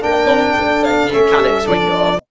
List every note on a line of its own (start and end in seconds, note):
0.00 0.25 A#3
0.00 1.09 D4
0.00 0.54 A#4
0.00 0.84 G5
0.25 0.52 C4
0.54 1.11 D4
0.54 2.18 A4
0.84 1.11 F5
1.12 1.36 A3
1.12 1.64 C#4
1.12 1.66 E5
1.36 1.64 G3
1.64 2.19 F3
1.64 2.18 D4
1.64 2.19 D5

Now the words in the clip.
at Donington saying new Kalex swing arm.